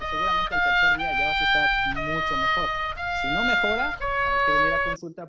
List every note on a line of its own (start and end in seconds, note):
0.00 0.50 D#5
0.50 0.98 F5
0.98 1.95 G5
1.95 2.95 D#5
2.96 3.96 F5
4.00 4.96 C#5